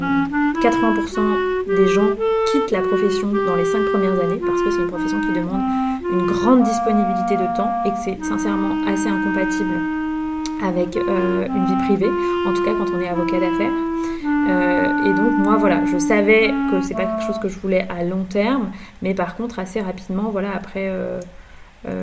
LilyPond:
\new Staff \with { instrumentName = "clarinet" } { \time 4/4 \tempo 4 = 110 cis'8 d'8 e'4 fis'4 g'4 | a'4 fis'4 g'2 | f'4 dis'4 c'4 f'4 | ais2. dis'4~ |
dis'1 | f'4 c'4 f'2 | e'2 d'2~ | d'2 cis'4 a4 | }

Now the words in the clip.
80% des gens quittent la profession dans les 5 premières années parce que c'est une profession qui demande une grande disponibilité de temps et que c'est sincèrement assez incompatible avec euh, une vie privée, en tout cas quand on est avocat d'affaires. Euh, et donc moi voilà, je savais que c'est pas quelque chose que je voulais à long terme, mais par contre assez rapidement, voilà, après euh,